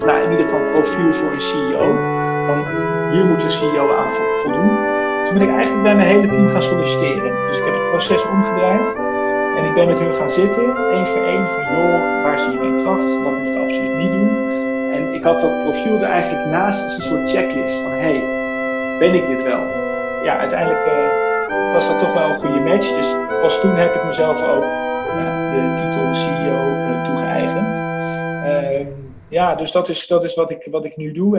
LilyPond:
<<
  \new Staff \with { instrumentName = "trumpet" } { \time 4/4 \tempo 4 = 67 a'2 b'2 | c''4 d''4 e''2 | d''4 c''4 d''4 e''4 | f''2 e''2~ |
e''4 g''2 e''4~ | e''2. f''4 | g''4 e''4 fis''4. g''8~ | g''1 | }
  \new Staff \with { instrumentName = "horn" } { \time 4/4 e'4 fis'8 a'4. gis'4 | a'4 g'2 c''4 | b'4 a'4 g'2 | a'4 g'2 c''4~ |
c''4 d''2 c''4~ | c''1 | b'4 g'4 c''4 b'4~ | b'1 | }
  \new Staff \with { instrumentName = "trombone" } { \time 4/4 cis'2 fis'4 e'4~ | e'4 d'4 c'4 g'4~ | g'8 f'8 e'4 d'4 c'4~ | c'4 d'4 c'4 g'4~ |
g'1~ | g'2. a'4 | d'4 e'2 dis'4 | e'1 | }
  \new Staff \with { instrumentName = "tuba" } { \time 4/4 a8 gis8 fis4 d4 e4 | a4 b4 c'4 c4 | g4 a4 b4 c'4 | a4 b4 c'2~ |
c'4 b2 c'4~ | c'2 b4 a4 | g4 c'8 b8 a4 b4 | e1 | }
>>